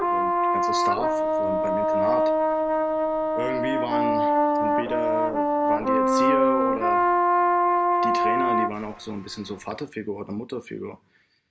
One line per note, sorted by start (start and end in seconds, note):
0.00 0.97 F4
1.00 3.88 D#4
3.88 4.85 D4
4.86 5.32 D#4
5.32 5.80 D4
5.83 6.79 C4
6.79 8.73 F4